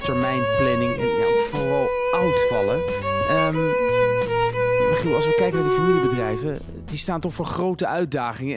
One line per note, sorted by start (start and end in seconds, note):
0.00 0.98 C#5
0.98 1.48 A#4
1.51 3.01 B4
3.01 3.52 C#5
3.53 4.27 B4
4.27 4.52 A#4
4.53 5.03 B4
5.04 5.51 A#4
5.51 6.52 F#4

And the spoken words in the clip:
termijn planning en ja, ook vooral oud vallen. Giel, als we kijken naar die familiebedrijven, die staan toch voor grote uitdagingen.